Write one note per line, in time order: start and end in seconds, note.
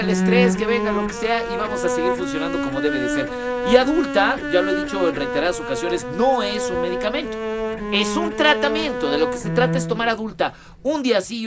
0.00 0.55 F#3
0.55 1.10 G#3
1.10 1.65 A#3
1.66 2.18 B3
2.18 2.73 C#4
2.73 3.27 D4
3.27 3.82 B3
3.83 4.37 C#4
4.40 4.87 D4
4.87 5.15 C#4
5.17 5.44 B3
5.47 6.01 A#3
6.01 7.23 B3
7.23 7.78 A3
7.78 8.31 G#3
8.31 8.85 A3
8.85 9.40 B3
9.43 9.97 E3